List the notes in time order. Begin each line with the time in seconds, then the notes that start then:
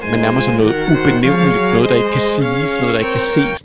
0.00 G#3 D#4 C5 G#5
0.32 F4
0.62 D#3 F#4 A#4 F#5
0.93 C5
1.21 F3 G#4 C#5 F5
1.52 F#3
1.81 G#3 C5 D#5
2.40 C#4 C#5 F5
2.99 C4 A#4 G5
3.29 A#3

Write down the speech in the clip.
Man nærmer sig noget ubenævnligt, noget, der ikke kan siges, noget, der ikke kan ses,